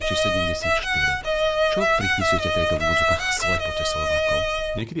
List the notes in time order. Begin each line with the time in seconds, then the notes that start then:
0.01 D#5
0.62 E5
0.82 F#5
1.24 D#5
1.81 E5
2.00 F#5
2.20 E5
2.38 D#5
2.79 E5
3.19 F#5
3.41 E5
3.59 D#5